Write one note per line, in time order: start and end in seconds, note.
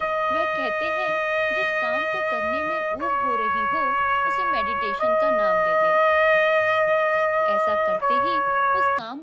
0.00 2.99 D#5
3.00 4.99 C#5
4.99 7.99 D#5
8.00 8.99 C#5